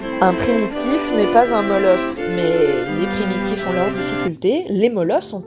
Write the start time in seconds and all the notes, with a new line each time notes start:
0.00 A3 C4 E4 C5
0.68 B3 D4 G4 D5
1.08 F4
1.39 E4 G4 E5
1.45 C4
2.15 D4 F4 A4 F5
2.84 G3 B3 G4
3.57 C3 C4 E5
3.95 D4 F5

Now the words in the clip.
Un primitif n'est pas un molosse, mais les primitifs ont leurs difficultés, les molosses ont